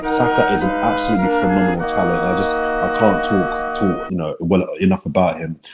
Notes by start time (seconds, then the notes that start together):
0.00 D#3 D#4 A#4 F#5
0.59 G#3 B4 F5
1.17 A#3 D4 A#4
1.48 G#4
1.76 D#3 A#3 F#4 D#5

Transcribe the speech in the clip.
Saka is an absolutely phenomenal talent. I just I can't talk talk you know well enough about him.